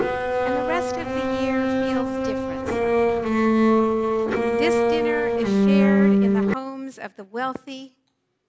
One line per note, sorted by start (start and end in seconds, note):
0.00 1.04 B3
1.04 2.68 C4
2.69 3.24 A#3
3.24 4.33 A3
4.34 5.43 A#3
5.43 6.52 G3